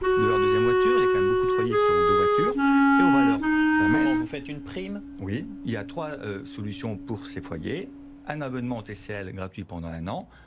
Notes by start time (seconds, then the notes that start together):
0.01 F#4
1.69 G#4
2.54 C#4
3.39 D#4
4.24 C#4